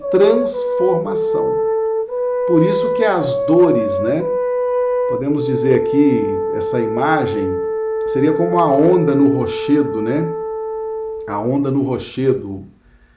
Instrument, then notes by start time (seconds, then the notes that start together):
horn
0.00 C#5
0.53 B4
1.04 A4
2.08 B4
3.16 C#5
4.19 B4
5.26 A4